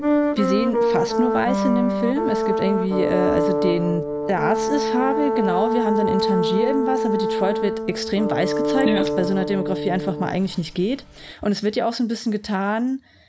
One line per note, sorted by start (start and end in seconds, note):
0.00 0.36 D4
0.36 0.72 C4
0.72 1.07 A#3
1.07 1.43 A3
1.44 2.14 G3
2.14 2.87 A3
2.88 4.33 D3
4.35 8.14 A3
8.14 10.31 D3